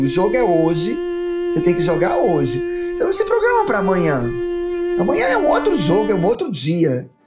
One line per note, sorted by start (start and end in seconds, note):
0.00 3.15 F4
3.15 4.20 G4
4.21 5.26 F4
5.26 6.32 D4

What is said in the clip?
O jogo é hoje, você tem que jogar hoje. Você não se programa para amanhã. Amanhã é um outro jogo, é um outro dia.